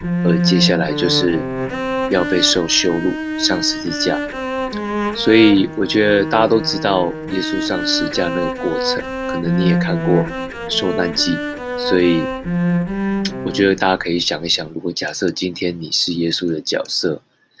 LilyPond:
\new Staff \with { instrumentName = "cello" } { \time 4/4 \tempo 4 = 140 f2 d4 c4 | c'4 d'4 dis'2~ | dis'4 d'4 c'4 gis4 | ais4 dis2.~ |
dis4 dis'4 d'4 c'4 | b4 c'4 f4 e4 | c'8 ais8 a4 d'4 b4 | c'4 f4 g4 c4 | }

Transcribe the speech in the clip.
而接下来就是要被受羞辱、上十字架。所以我觉得大家都知道耶稣上十字架那个过程，可能你也看过。受难记，所以我觉得大家可以想一想，如果假设今天你是耶稣的角色，